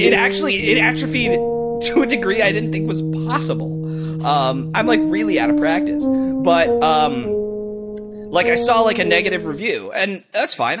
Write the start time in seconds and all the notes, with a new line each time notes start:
0.00 G3
0.58 D#3
1.23 A#3
2.42 D#3
4.80 D#4
5.40 D4
6.00 C4
6.64 A#3
7.21 G#3
8.40 A#3
9.00 G#3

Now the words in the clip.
it actually it atrophied to a degree I didn't think was possible. Um, I'm like really out of practice, but um, like I saw like a negative review, and that's fine.